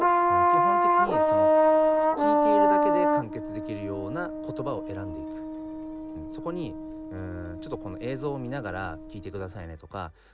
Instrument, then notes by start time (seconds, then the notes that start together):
trombone
0.00 F4
1.10 D#4
2.16 D4
3.23 D#4